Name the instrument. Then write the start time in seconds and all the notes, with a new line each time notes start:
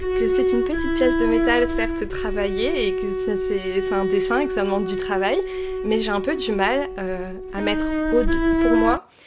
viola
0.00 F#4
0.71 E4
2.09 F#4
7.57 D#4
8.27 E4